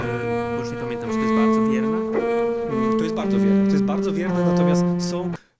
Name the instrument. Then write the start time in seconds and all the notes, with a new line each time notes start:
double bass
0.00 A#3
1.07 A3
2.18 A#3
2.70 A3
3.21 G3
4.27 F3